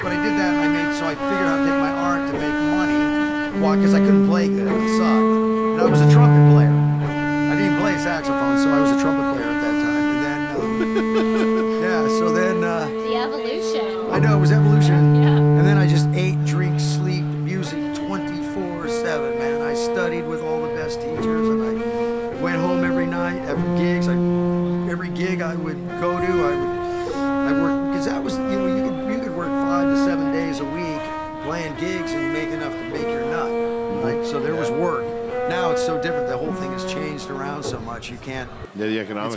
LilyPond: \new Staff \with { instrumentName = "double bass" } { \time 4/4 \tempo 4 = 51 d'4 cis'4 d'4 g4 | a4 d4 d'4 cis'4 | d'4 a2. | d2. d'4 |
ais2 a8 ais8 c'4 | f2 f'4 cis'4 | c'4 cis'4 dis'4 e'4 | ais2 b4 fis4 | }